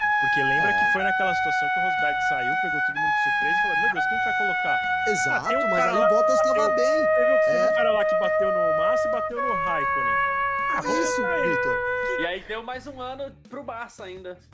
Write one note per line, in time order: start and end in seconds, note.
0.00 0.98 G#5
0.99 2.94 F#5
2.94 3.93 G#5
3.95 5.42 F#5
5.45 5.92 E5
5.92 9.35 D#5
9.35 10.83 C#5
10.84 12.31 B4